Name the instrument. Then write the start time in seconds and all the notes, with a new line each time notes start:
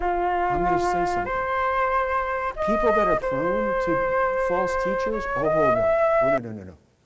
flute
0.00 F4
1.25 C5
2.56 D#5
3.21 C5
5.12 C#5
5.43 D#5
5.74 E5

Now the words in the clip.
I'm going to say something. People that are prone to false teachers, oh no. Oh no, no, no, no.